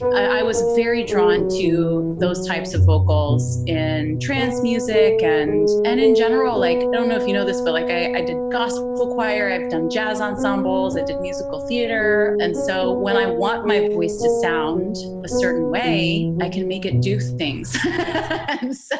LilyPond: \new Staff \with { instrumentName = "tuba" } { \time 4/4 \tempo 4 = 110 b4 ais4 gis8 fis8 e4 | fis4 fis,4 b,2 | b4 a4 gis4 a4 | b1~ |
b2. c'4 | cis'2 gis4 cis'8 b8 | ais4 gis4 ais4 fis4 | b4 e4 fis4 b,4 | }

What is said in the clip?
I, I was very drawn to those types of vocals in trance music and and in general. Like I don't know if you know this, but like I, I did gospel choir, I've done jazz ensembles, I did musical theater, and so when I want my voice to sound a certain way, I can make it do things. and so